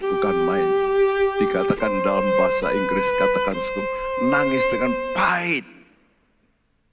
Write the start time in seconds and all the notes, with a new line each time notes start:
0.00 G4
1.78 C5
2.62 B4
3.53 C5